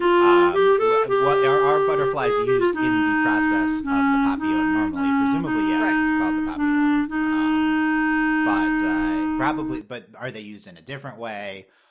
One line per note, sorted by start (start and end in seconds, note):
0.00 0.53 F4
0.53 0.79 G4
0.79 1.06 A4
1.07 2.16 G4
2.19 2.46 G#4
2.46 2.59 G4
2.59 2.73 F4
2.73 3.82 D#4
3.82 4.37 C#4
4.37 4.91 D#4
4.91 5.43 C#4
5.43 6.52 D#4
6.55 7.08 D4
7.08 9.80 D#4